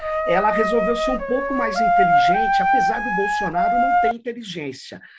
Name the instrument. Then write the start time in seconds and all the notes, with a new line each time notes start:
flute
0.00 D#5
1.18 C#5
1.75 F5
2.33 G5
2.90 G#5
3.53 F5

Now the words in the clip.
ela resolveu ser um pouco mais inteligente, apesar do Bolsonaro não ter inteligência.